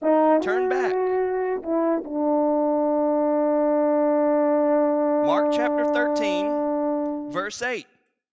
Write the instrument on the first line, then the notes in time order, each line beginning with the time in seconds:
horn
0.01 D#4
0.41 F#4
1.62 E4
2.04 D4